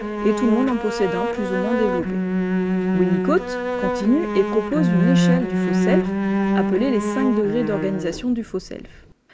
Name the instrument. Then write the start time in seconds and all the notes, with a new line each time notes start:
cello
0.00 G#3
0.69 A#3
1.35 B3
2.04 F#3
3.37 B3
4.04 G#3
4.74 F3
5.41 F#3
6.05 G3
6.77 G#3
7.43 D#3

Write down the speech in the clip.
et tout le monde en possède un plus ou moins développé. Winnicott continue et propose une échelle du faux self appelés les 5 degrés d'organisation du faux self.